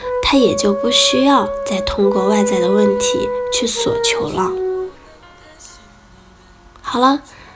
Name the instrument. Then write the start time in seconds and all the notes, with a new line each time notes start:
horn
0.00 B4
0.30 C#5
2.02 B4
3.75 A#4
4.33 F#4